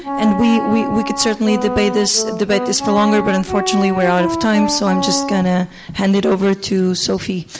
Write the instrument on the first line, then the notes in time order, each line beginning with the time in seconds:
saxophone
0.00 C#4
1.41 B3
2.10 A3
2.46 B3
2.75 C#4
3.44 F#4
4.13 E4
4.50 D4
4.81 C#4